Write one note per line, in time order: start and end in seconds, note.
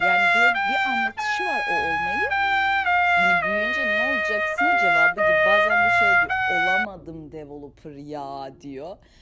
0.00 0.54 F5
0.54 1.11 G5
1.17 2.30 G#5
2.30 2.85 G5
2.85 3.42 F5
3.42 4.56 D#5
4.57 5.14 F5
5.17 5.69 D#5
5.69 6.26 F5
6.28 6.85 F#5